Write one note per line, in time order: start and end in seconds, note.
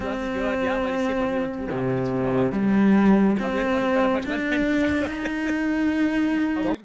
0.00 1.68 C4
1.71 2.52 C3
2.52 3.36 G3
3.39 4.23 C4
4.25 5.06 D4
5.06 6.75 D#4